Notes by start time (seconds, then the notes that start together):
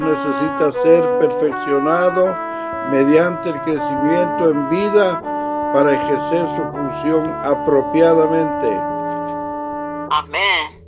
0.00 C#4
0.72 B3
1.51 F#4
2.25 E4
3.75 D4
4.50 E4
5.23 D4
6.75 E4
7.48 D4